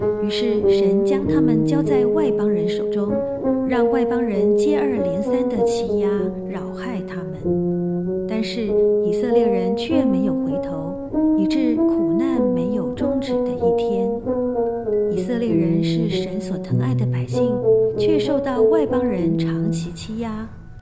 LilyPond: \new Staff \with { instrumentName = "tuba" } { \time 4/4 \tempo 4 = 97 gis4 g4 dis4 gis4~ | gis4 cis'8 c'8 ais4 gis4 | cis'8 b8 ais8 gis8 fis2 | f4 fis4 gis4 ais4 |
c'4 cis'4 dis'4 e'4 | b4 cis'8 b8 ais4 b8 ais8 | gis8 fis8 e4 fis4 b,4 | b8 a8 gis8 cis'8 a8 b8 e4 | }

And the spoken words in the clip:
于是神将他们交在外邦人手中，让外邦人接二连三的欺压、扰害他们。但是以色列人却没有回头，以致苦难没有终止的一天。以色列人是神所疼爱的百姓，却受到外邦人长期欺压，